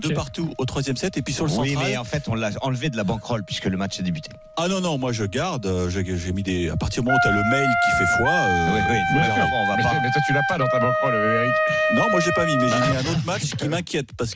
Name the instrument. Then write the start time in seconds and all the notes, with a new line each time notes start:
trumpet
0.00 D#5
7.07 F5
8.25 G5
10.59 D#5